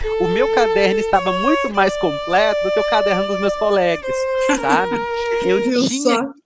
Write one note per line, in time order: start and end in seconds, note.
0.02 1.13 A4
1.13 1.70 C#5
1.74 4.02 D5
4.02 4.57 C5
4.57 5.71 A#4